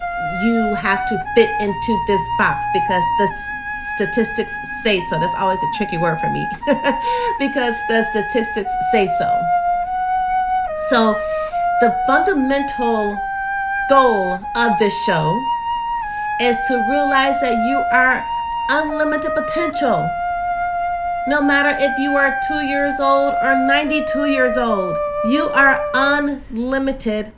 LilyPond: \new Staff \with { instrumentName = "flute" } { \time 4/4 \tempo 4 = 73 f''4 fis''8 gis''8 ais''4 gis''8 ais''8 | gis''2 ais''4 gis''4 | ais''4 gis''4. fis''8 f''4 | fis''4 dis''4 f''8 fis''8 gis''4 |
g''4. gis''8 ais''4. gis''8 | g''4 f''4 ais''4 dis''4 | f''2 g''2 | f''4 dis''4 d''2 | }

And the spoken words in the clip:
you have to fit into this box because the statistics say so. That's always a tricky word for me because the statistics say so. So the fundamental goal of this show is to realize that you are unlimited potential. No matter if you are two years old or 92 years old, you are unlimited